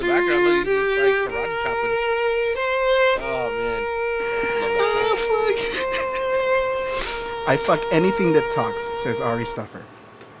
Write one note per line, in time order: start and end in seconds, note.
0.01 0.64 F4
0.64 1.28 G4
1.29 2.55 A#4
2.55 3.19 C5
3.19 5.74 A#4
5.74 7.02 C5
7.04 9.57 A#4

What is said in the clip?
the background. Look, he's just like karate chopping. Oh man, love that. Oh fuck! I fuck anything that talks, says Ari Stuffer.